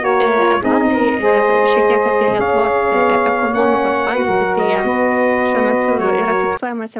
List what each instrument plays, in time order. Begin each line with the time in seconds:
0.00 tuba A#3, saxophone F#4 A#4, trumpet C#5
0.34 saxophone F4
0.59 tuba C4, saxophone D#4 G#4, trumpet D#5
0.91 saxophone A#4
1.18 tuba G#3, saxophone G#4 C5
2.37 tuba C#4, saxophone C#5, trumpet F5
2.93 tuba B3
3.51 tuba A#3, saxophone C#4, trumpet F#5
4.11 saxophone F#4 B4
4.24 tuba F#3, saxophone A#4
4.58 trumpet D#5
4.84 tuba B3, saxophone B4
5.99 tuba F#3, saxophone A#4, trumpet C#5